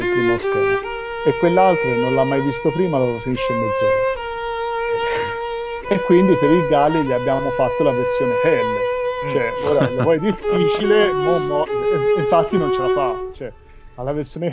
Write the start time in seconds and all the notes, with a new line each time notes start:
0.00 F4
0.42 G4
0.83 A#4
3.35 C5
4.16 A#4
5.84 B4
6.87 A#4
7.05 B4
10.17 A4
10.42 G#4
10.82 F#4
11.67 G#4
12.50 F#4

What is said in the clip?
il primo schema e quell'altro non l'ha mai visto prima, lo finisce in mezz'ora. E quindi per il Gali gli abbiamo fatto la versione Hell, mm. cioè ora lo vuoi difficile, mo, mo, infatti non ce la fa, cioè alla versione